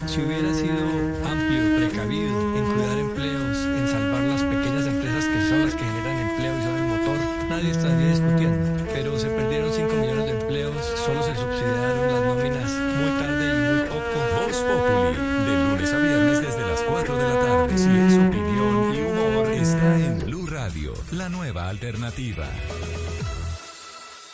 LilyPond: \new Staff \with { instrumentName = "cello" } { \time 4/4 \tempo 4 = 95 dis2 dis'4 gis4~ | gis4 cis'2. | dis'4 e'2. | e2 a2~ |
a4 ais4 b2 | cis'4 d'4 ais4 b4 | cis'4 d'4 ais4 b4 | fis4 gis4 a4 e4 | }